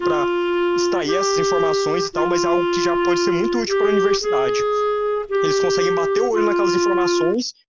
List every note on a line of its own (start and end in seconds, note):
0.00 1.05 F4
1.05 2.10 G4
2.13 3.67 F4
3.67 4.19 G4
4.20 5.25 G#4
5.28 6.32 G4
6.32 7.34 F4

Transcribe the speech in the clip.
para extrair essas informações e tal, mas é algo que já pode ser muito útil para a universidade. Eles conseguem bater o olho naquelas informações